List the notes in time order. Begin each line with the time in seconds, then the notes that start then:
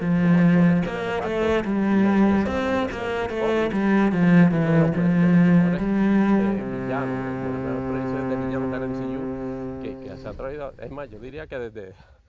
0.00 F3
0.85 A#3
1.22 A3
1.64 G3
2.46 C4
2.91 A#3
3.30 A3
3.72 G3
4.12 F3
4.51 E3
4.95 F3
5.77 G3
6.58 C3